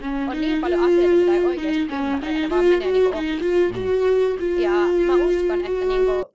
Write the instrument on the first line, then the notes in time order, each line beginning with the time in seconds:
viola
0.00 C#4
0.33 D#4
0.64 F4
1.57 D#4
1.89 C#4
2.22 D#4
2.50 F4
2.81 F#4
3.13 D#4
3.40 F4
3.74 F#4
4.39 F4
5.64 F#4